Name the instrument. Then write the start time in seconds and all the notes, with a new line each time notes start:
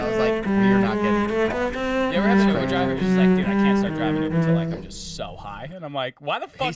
cello
0.00 A3
0.45 G3
0.86 G#3
1.29 A3
1.51 B3
1.74 C4
2.14 G3
2.53 C3
3.00 F#3
3.44 G3
3.87 D#3
4.30 E3